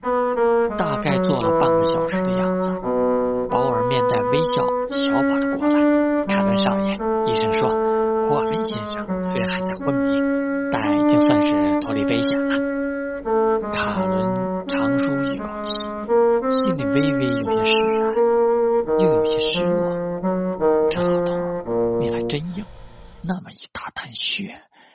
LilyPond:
\new Staff \with { instrumentName = "bassoon" } { \time 4/4 \tempo 4 = 86 b8 ais8 gis8 fis8 e4 fis4 | b,4 b2 cis'4 | d'4 g4 a2~ | a8 gis8 fis4 cis'4. d'8~ |
d'4 cis'2 a8 gis8 | fis4 cis'4 gis4 ais8 c'8 | cis'4 a4 ais4 dis4 | f4 fis8 dis8 f4 ais,4 | }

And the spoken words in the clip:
大概坐了半个小时的样子。保尔面带微笑，小跑着过来：“卡伦少爷，医生说霍芬先生虽然还在昏迷，但已经算是脱离危险了。”卡伦长舒一口气，心里微微有些释然，又有些失落。这老头命还真硬，那么一大滩血，